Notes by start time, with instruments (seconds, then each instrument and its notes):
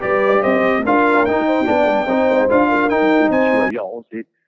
0.00 tuba G3, trombone G4, horn B4, trumpet D5
0.40 tuba C4, horn C5, trumpet D#5
0.83 tuba D4, trombone F4, horn A#4, trumpet F5
1.25 tuba D#4, trombone D#4, trumpet G5
1.46 horn C5
1.65 tuba B3, trombone D4, horn D5
2.06 tuba C4, trombone D#4, horn C5
2.49 tuba D4, trombone F4, trumpet F5
2.68 horn A#4
2.89 trombone D#4, tuba D#4, trumpet G5
3.29 tuba C4, horn C5, trumpet G#5